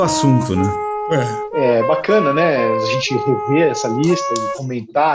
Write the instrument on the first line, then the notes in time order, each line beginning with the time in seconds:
saxophone
0.01 D#4
0.53 G#4
1.50 A#4
1.78 C5
2.06 C#5
2.54 C5
3.06 G#4
4.07 C#5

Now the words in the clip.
assunto, né? É. é bacana, né? A gente rever essa lista e comentar